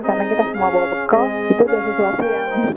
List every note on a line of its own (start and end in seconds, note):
0.00 0.57 C4
0.00 0.56 D#4
0.00 2.18 G#4
0.00 0.54 D#5
0.54 1.10 C#4
0.54 1.08 F5
0.60 1.13 C#4
1.11 1.65 G#3
1.11 1.65 C4
1.11 1.65 D#5
1.65 2.19 C#4
1.65 2.47 C#4
1.65 2.21 F5
2.20 2.72 A#3
2.20 2.43 A#4
2.20 2.72 G5
2.43 2.71 C5
2.50 2.72 D#4